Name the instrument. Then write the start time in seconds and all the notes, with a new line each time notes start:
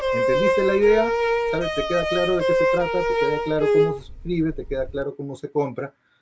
violin
0.00 C5
0.81 A#4
1.60 D#5
2.39 C5
2.79 A#4
3.58 G#4